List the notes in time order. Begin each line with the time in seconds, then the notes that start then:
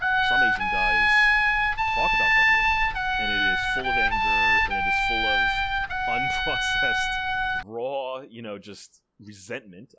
0.00 F#5
0.59 G#5
1.76 A5
2.94 F#5
3.83 G5
4.10 A5
4.69 G5
5.89 F#5